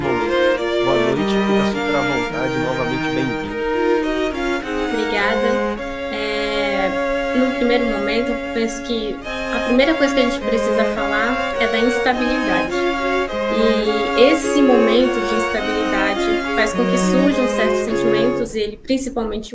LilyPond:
<<
  \new Staff \with { instrumentName = "violin" } { \time 4/4 \tempo 4 = 104 ais'8 c''8 d''4 dis''4 f''4 | g''2 ais'4 dis''8 f''8 | fis''2 f''2~ | f''1 |
gis''4 f''4 dis''4 f''4 | fis''4 gis''4 f''4 dis''4 | f''4 cis''4 fis''2 | f''4 dis''2 cis''4 | }
  \new Staff \with { instrumentName = "violin" } { \time 4/4 f'4 ais'2.~ | ais'1 | gis'8 ais'8 c''4 cis''2~ | cis''1 |
dis''4 cis''4 c''4 cis''4~ | cis''4 dis''4 cis''4 c''4 | cis''4 gis'4 cis''4 dis''4~ | dis''8 cis''4. c''4 gis'4 | }
  \new Staff \with { instrumentName = "viola" } { \time 4/4 d'8 dis'8 f'4 g'4 d'4 | dis'2~ dis'8 f'8 fis'8 f'8 | dis'4 gis'2.~ | gis'1~ |
gis'1 | ais'4 dis'4 f'8 fis'8 gis'4~ | gis'4 f'2 dis'4 | f'8 gis'8 ais'8 dis'8 gis'8 fis'8 f'4 | }
  \new Staff \with { instrumentName = "cello" } { \time 4/4 ais4. a8 g4 ais4 | dis2 dis'4. cis'8 | c'8 ais8 gis4 cis'2~ | cis'1 |
c'4 cis'4 gis4 cis'8 c'8 | ais4 c'4 cis'4 gis4 | cis'4. c'8 ais4 c'4 | cis'4 fis4 gis4 cis4 | }
>>